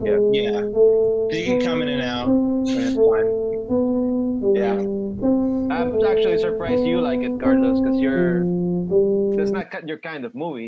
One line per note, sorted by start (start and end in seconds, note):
0.00 0.73 G#3
0.73 1.45 A3
1.45 2.19 B3
2.25 2.95 C4
2.95 3.68 A3
3.68 4.41 B3
4.41 5.15 G3
5.21 5.74 C4
5.74 5.92 B3
5.92 6.66 A3
6.66 7.40 B3
7.43 8.14 C4
8.14 8.88 F3
8.89 9.61 G3